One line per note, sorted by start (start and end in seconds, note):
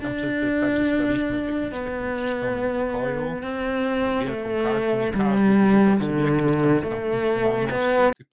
0.00 1.71 D4
1.71 3.42 B3
3.42 4.27 C4
4.27 5.12 A3
5.14 5.99 G3
6.00 6.83 D3
6.83 7.68 A3
7.70 8.13 B3